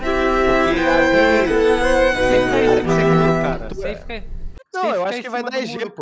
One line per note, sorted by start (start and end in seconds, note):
0.00 0.71 C4
0.00 2.13 E4
0.00 0.75 G4
0.00 0.73 E5
0.76 1.11 B3
0.76 1.47 C5
0.76 1.45 G5
1.11 1.44 A3
1.44 2.15 B3
1.44 1.81 A4
1.44 2.86 F#5
1.81 2.14 C5
2.13 2.83 B2
2.13 2.84 D#4
2.13 2.50 B4
2.52 2.85 A4
2.83 3.54 E3
2.83 3.56 B3
2.83 3.55 G4
2.83 3.58 E5